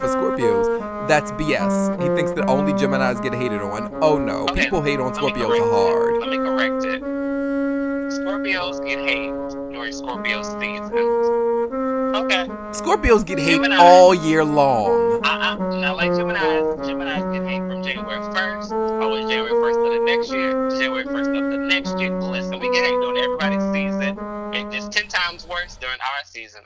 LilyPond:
\new Staff \with { instrumentName = "bassoon" } { \time 4/4 \tempo 4 = 77 c'8 ais8 gis4 g8 f8 g4 | gis4 cis4 gis4 ais4 | c'4 cis'2 cis4~ | cis4 gis4 ais4 c'4 |
gis4 cis'4 gis4 ais8 gis8 | fis8 f8 dis8 cis8 fis4 gis4 | a4 ais4 c'4 cis'4 | fis4 b4 g4 gis4 | }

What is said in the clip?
for Scorpios. That's BS. He thinks that only Geminis get hated on. Oh no, Okay, people hate on Scorpios correct it. hard. Let me correct it. Scorpios get hate during Scorpio season. Okay. Scorpios get hate Gemini. all year long. I, I, not like Gemini's. Gemini's get hate from January 1st, always January 1st of the next year January 1st of the next year. Listen, we get hate during everybody's season. It, it's 10 times worse during our season.